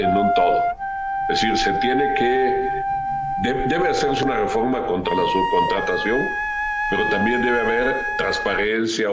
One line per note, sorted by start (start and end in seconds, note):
0.00 0.72 F5
0.72 5.04 G5
5.04 5.76 A#5
5.76 8.65 G#5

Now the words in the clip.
en un todo. Es decir, se tiene que, debe hacerse una reforma contra la subcontratación, pero también debe haber transparencia,